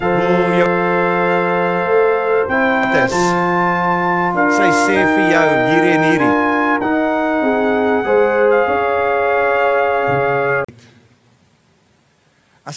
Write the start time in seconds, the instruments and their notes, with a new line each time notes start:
0.00 tuba F3, trombone A4, horn C5, trumpet F5
1.83 tuba A3
2.47 tuba C4, trombone E4, trumpet G5
3.10 tuba F3, trombone F4, trumpet A5
4.33 tuba D4, horn A#4, trumpet F5
4.92 trombone D#4, tuba D#4, trumpet G5
6.16 tuba D4, trombone F4, trumpet G#5
6.80 tuba D#4, trombone D#4, trumpet F#5
7.41 tuba C4, horn G#4
8.03 tuba G#3, trombone G#4, horn C5
8.50 trumpet F5
8.67 tuba C#4, horn C#5
10.07 tuba C#3